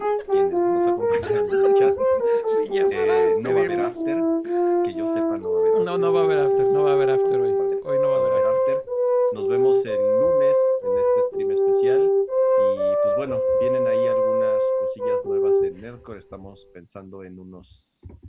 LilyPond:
\new Staff \with { instrumentName = "horn" } { \time 4/4 \tempo 4 = 122 gis'8 g'8 f'4 ais'8 gis'8 g'4 | c''8 ais'8 a'8 g'8 a'4 g'8 f'8 | e'4 f'4 e'4 a'4 | g'1 |
c''2 b'4 g'4 | c''2 b'4 g'4~ | g'4 c''4 d''4 c''4~ | c''2~ c''8 b'8 g'4 | }